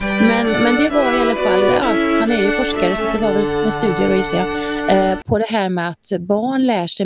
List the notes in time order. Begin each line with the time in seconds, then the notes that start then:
0.00 G3 B4 D5 G5
0.43 D4 A4 F#5
0.89 E4 G4 B4 E5
1.35 B3 F#4 D5
1.81 C#4 E4 A4 E5
2.25 D4 F#5
2.75 A3 E5
2.97 C#4
3.17 D3 D4 F#5
4.51 D4